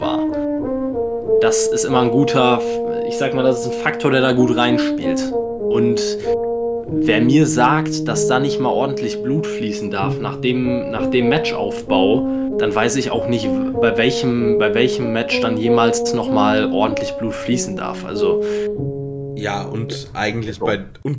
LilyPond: \new Staff \with { instrumentName = "tuba" } { \time 4/4 \tempo 4 = 96 dis'8 d'8 c'8 ais8 a4 ais4~ | ais2. dis'8 d'8 | c'8 ais8 gis4 ais4 dis4~ | dis4 gis2. |
cis4 cis'8 c'8 ais4 c'4 | gis4 cis'8 c'8 ais4 gis4 | cis'8 b8 ais4 c'4 cis'4 | fis4 gis4 cis2 | }